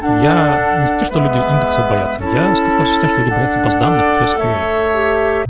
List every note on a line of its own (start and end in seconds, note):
0.00 1.09 D4
0.00 1.11 D4
0.00 1.09 A4
0.00 1.10 F#5
1.09 2.17 G#3
1.09 2.19 B3
1.09 2.18 B4
1.09 2.20 E5
2.17 3.26 C#4
2.17 3.31 E4
2.17 3.83 A4
2.17 3.28 A5
3.28 4.37 D4
3.28 3.82 D4
3.28 4.37 F#5
3.82 4.91 A4
3.82 4.38 D5
4.37 5.45 A3
4.37 5.45 C#5
4.37 5.45 E5
4.93 5.45 G4